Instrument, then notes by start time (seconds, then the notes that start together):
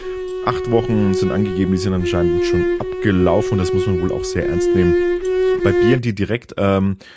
viola
0.00 F#4
2.00 F4
2.80 F#4
4.40 F4
5.21 F#4
5.58 F4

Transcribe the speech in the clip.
Acht Wochen sind angegeben, die sind anscheinend schon abgelaufen und das muss man wohl auch sehr ernst nehmen. Bei Bieren, die direkt ähm,